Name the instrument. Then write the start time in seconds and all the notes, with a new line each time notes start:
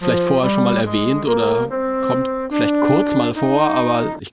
bassoon
0.00 F3
0.41 G3
0.85 G#3
1.26 A#3
1.69 C4
2.50 D4
3.34 D#4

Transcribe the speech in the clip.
vielleicht vorher schon mal erwähnt oder kommt vielleicht kurz mal vor, aber ich